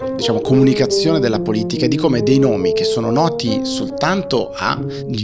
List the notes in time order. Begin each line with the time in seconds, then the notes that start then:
0.00 C4
0.21 A#3
0.45 G#3
0.88 G3
1.33 F3
1.72 D#3
2.16 G#3
2.59 A3
3.02 A#3
3.46 C4
3.88 C#4
4.76 C#3